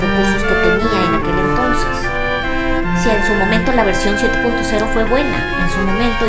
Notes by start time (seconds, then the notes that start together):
0.00 G3 A#4 D5 G5
0.40 A3 A4 F5
0.79 A2 C#5 E5
1.05 G4
1.20 D3 F4 A4 D5
1.61 D4
1.82 C4
2.01 B3 D5 G5
2.42 C4 E4 C5
2.83 F3 F4 A5
3.07 G3
3.25 A3
3.46 F3
3.64 C4 E4 G5
5.06 F4 G#5
5.27 D#4
5.50 C#4 C#5
5.68 C4 G#4
5.86 A#3 A#4 G5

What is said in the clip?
recursos que tenía en aquel entonces si en su momento la versión 7.0 fue buena, en su momento